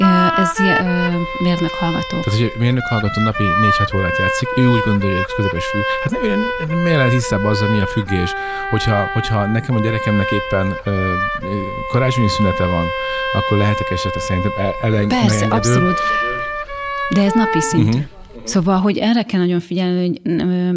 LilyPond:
\new Staff \with { instrumentName = "oboe" } { \time 4/4 \tempo 4 = 108 e'4 a'8 b'8 c''2~ | c''4 f''8 e''8 d''4 c''4 | b'4 c''8 b'8 c''4 b'4 | c''4 b'4. g'4.~ |
g'4. c''2 d''8~ | d''8 c''2.~ c''8~ | c''2.~ c''8 cis''8 | d''2 cis''4 a'4 | }